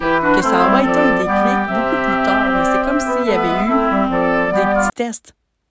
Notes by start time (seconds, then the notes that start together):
0.00 E3 E4 G4 B4
0.21 D4 F#4
0.40 A3 C4 E4 C5
0.63 G3
0.83 F3 A4 D5
1.23 G3 B3 G4
1.67 C3 C4 E5
2.42 C4
2.53 D5
2.83 E5
3.06 B3
3.26 A3 B3 B4
3.45 G#3
3.64 A3 C4 E4
3.90 G3
4.09 F3 A4 D5
4.48 G3 B3 G4
4.74 F4